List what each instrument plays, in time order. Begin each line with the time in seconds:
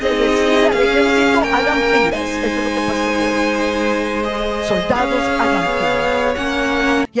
0.00 cello C4, viola D#4, violin G#4 D#5
0.71 viola C#4, cello C#4, violin F5
1.41 cello A#3, violin A#4 G5
2.11 cello G#3, viola D#4, violin C5 G#5
4.23 viola G#4, violin D#5
4.95 cello C#4, violin C#5 F5
5.64 cello B3
6.34 cello A#3, viola C#4, violin F#5